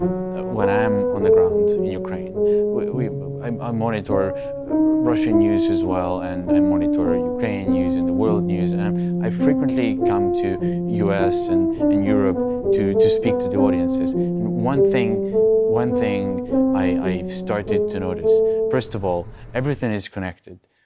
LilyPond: \new Staff \with { instrumentName = "tuba" } { \time 4/4 \tempo 4 = 102 fis4 b4 a8 gis8 fis4 | gis4 cis2 cis'4 | dis'4 e'4 cis'4 d'4 | b4 c'4 f2 |
c'4 f'4 f4 f'8 e'8 | d'8 c'8 b8 g8 a8 b8 c'4 | f4 g4 a4 b4 | c'4 fis4 gis4 a4 | }